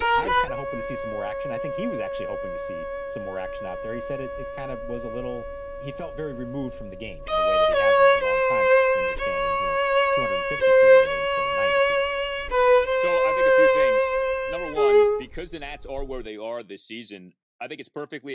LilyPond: \new Staff \with { instrumentName = "violin" } { \time 4/4 \tempo 4 = 126 ais'8 b'8 cis''2.~ | cis''1~ | cis''1~ | cis''2.~ cis''16 dis''8.~ |
dis''16 cis''4 c''2 cis''8.~ | cis''2~ cis''16 c''4 cis''8.~ | cis''2~ cis''16 b'8. c''4~ | c''2. gis'4 | }